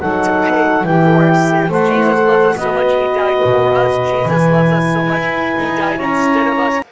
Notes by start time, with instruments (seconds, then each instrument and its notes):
0.00 double bass F#3, horn D#4, saxophone A4, clarinet F#5
0.83 double bass E3, horn E4, saxophone G4, clarinet G5
1.69 double bass A3, horn A4, saxophone C5, clarinet F#5
1.92 horn E4
2.14 horn A4
2.56 double bass B3, horn F#4, saxophone B4, clarinet D#5
3.44 double bass B2
4.25 double bass E3, horn E4, clarinet G#5
5.12 double bass E4
5.56 double bass D#4
5.96 double bass C#4, saxophone C#5, clarinet A#5